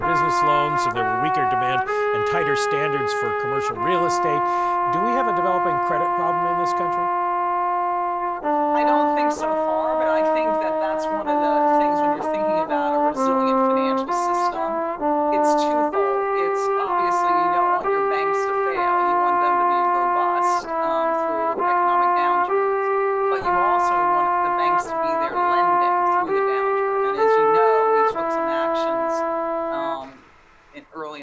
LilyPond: \new Staff \with { instrumentName = "trombone" } { \time 4/4 \tempo 4 = 64 f'4 fis'4 gis'2 | f'1~ | f'4 d'4 dis'2 | d'4 dis'8 d'8 c'4 f'8 e'8 |
d'4 g'4 f'4 g'4 | f'2 e'4 f'4 | g'4 f'4. e'8 f'4 | g'4 a'4 e'2 | }